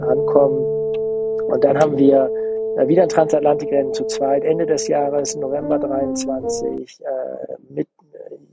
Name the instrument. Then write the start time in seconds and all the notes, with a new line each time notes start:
tuba
0.00 A3
5.61 D4
6.00 C4
6.43 A#3